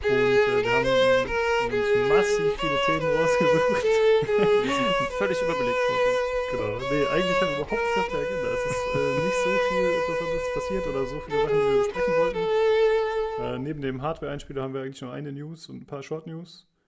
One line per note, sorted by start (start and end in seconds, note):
0.02 0.63 G#4
0.63 0.83 A#4
0.83 1.25 C5
1.27 1.69 A#4
1.70 2.55 G#4
2.58 2.99 C#5
2.99 3.82 B4
3.82 4.24 A4
4.26 4.67 G#4
4.67 5.09 C#5
5.09 6.79 B4
6.79 7.64 C#5
7.68 8.08 A#4
8.08 11.27 B4
11.30 11.47 A4
11.47 11.90 G#4
11.94 12.33 B4
12.33 13.61 A4